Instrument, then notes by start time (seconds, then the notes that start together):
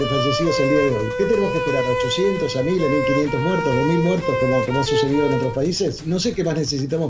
violin
0.00 D5
0.44 C5
0.90 B4
2.77 C5
3.26 A#4
4.21 C5
4.68 A#4
4.86 A4
5.12 A#4